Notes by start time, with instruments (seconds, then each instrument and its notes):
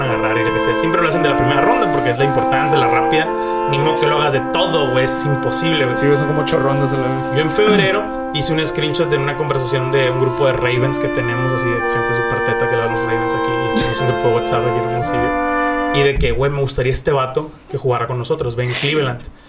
0.00 bassoon A3, clarinet E4, flute C5, oboe C5
1.08 bassoon D4, clarinet F4, oboe A4, flute F5
2.16 bassoon C4, clarinet E4, oboe C5, flute G5
2.68 bassoon A#3
3.22 bassoon A3, clarinet F4, flute A5
3.78 bassoon A#3
4.30 bassoon C4, clarinet E4, flute G5
8.59 bassoon F4, clarinet F4, flute A5
9.66 bassoon E4
10.73 bassoon D4, oboe D5
11.27 bassoon C4
11.79 bassoon A#3, flute G5
12.85 clarinet E4, oboe C5
13.94 bassoon A3, clarinet F4, flute F5
15.00 bassoon B3, clarinet D4, oboe D5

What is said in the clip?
a agarrar y lo que sea. Siempre lo hacen de la primera ronda porque es la importante, la rápida. Ni modo que lo hagas de todo, güey. Es imposible, güey. Sí, son como ocho rondas a la vez. Yo en febrero hice un screenshot de una conversación de un grupo de Ravens que tenemos, así de gente súper teta que le va a los Ravens aquí. Y tenemos un grupo de WhatsApp aquí en Hermosillo. Y de que, güey, me gustaría este vato que jugara con nosotros, Ben Cleveland.